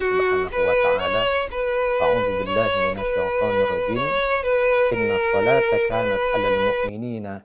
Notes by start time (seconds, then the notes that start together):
0.00 F#4
0.52 B4
0.98 C#5
1.51 B4
2.45 C#5
2.97 B4
3.95 C#5
4.43 B4
4.92 A#4
5.90 B4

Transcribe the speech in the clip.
Subhanahu wa taala, A'udzu billahi minasyaitonir rajim. Inna salata kanat 'alal mu'minina